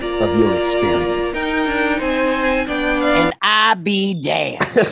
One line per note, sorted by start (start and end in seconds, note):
0.00 1.33 A#3
0.00 1.32 F4
0.00 1.33 D5
0.00 1.33 A#5
1.32 2.66 D#4
1.32 1.66 D#4
1.32 1.98 A#4
1.32 2.00 G5
1.66 1.99 D4
1.98 2.66 C4
1.98 2.65 C5
1.98 2.67 G#5
2.66 3.30 B3
2.66 3.30 D4
2.66 3.30 D5
2.66 3.00 G5
3.00 3.30 F5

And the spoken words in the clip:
of your experience and I be damned.